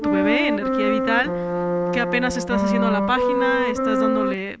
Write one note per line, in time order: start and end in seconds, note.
0.00 0.60 D4
0.60 1.22 C4
1.24 2.49 F3
2.49 3.11 G3
3.13 3.74 B3
3.74 4.34 C4